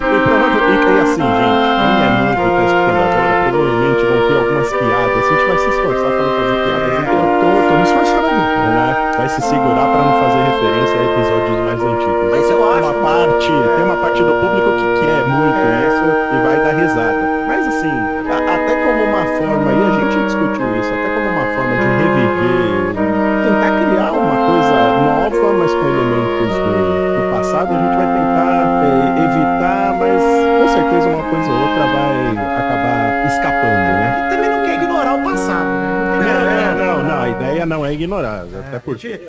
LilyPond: <<
  \new Staff \with { instrumentName = "flute" } { \time 4/4 \tempo 4 = 51 c''4 f''2 d''4~ | d''4 dis''4 f''4 g''4 | f''4 dis''4 d''2~ | d''4 g''2~ g''8 dis''8~ |
dis''4 cis''8 c''4. cis''8 dis''8~ | dis''8 f''4 cis''4 dis''4 f''8~ | f''2~ f''8 gis''4 f''8~ | f''2 ais'2 | }
  \new Staff \with { instrumentName = "oboe" } { \time 4/4 g'4 c''4 ais'8 a'8 ais'4 | d''4 c''4 ais'2 | c''2 ais'2~ | ais'2.~ ais'8 gis'8~ |
gis'8 ais'4 gis'2 ais'8~ | ais'8 c''4 ais'2 a'8~ | a'4. ais'4 c''4 gis'8~ | gis'2 fis'2 | }
  \new Staff \with { instrumentName = "clarinet" } { \time 4/4 dis'8 d'8 c'4 f'2 | g'2 f'4 dis'4 | c'4 f'2.~ | f'4 dis'2.~ |
dis'2~ dis'8 f'4 dis'8~ | dis'8 c'4 f'4 fis'4 c'8~ | c'4. cis'4 dis'4 cis'8~ | cis'1 | }
  \new Staff \with { instrumentName = "bassoon" } { \time 4/4 c'8 ais8 a8 g8 f4 ais4 | b4 c'4 d'4 dis'4 | a2 ais2 | ais,4 dis2~ dis8 b8~ |
b8 g4 gis4 g8 f8 g8~ | g8 a4 ais8 gis8 fis4 f8~ | f4. ais4 gis4 cis8~ | cis2 fis2 | }
>>